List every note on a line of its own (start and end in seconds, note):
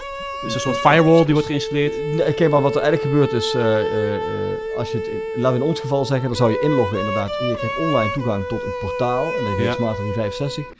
0.00 1.26 C#5
1.27 6.32 A4
6.34 6.94 B4
6.94 7.25 C#5
7.27 7.56 D5
7.56 8.19 C#5
8.19 10.71 B4